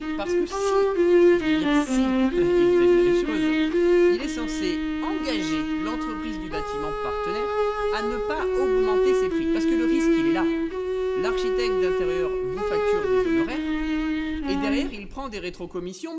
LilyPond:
\new Staff \with { instrumentName = "viola" } { \time 4/4 \tempo 4 = 129 dis'8 f'8 g'4 f'4 dis'8 d'8 | c'4 f'2 dis'4 | f'4 dis'2.~ | dis'2 gis'2~ |
gis'2 fis'2 | e'2. fis'4~ | fis'2. gis'4 | fis'8 e'8 dis'2 cis'4 | }